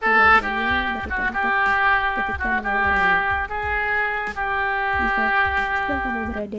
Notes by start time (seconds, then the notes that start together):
0.01 A4
0.42 G4
1.09 F#4
1.33 G4
2.39 F#4
2.63 G4
3.48 G#4
4.35 G4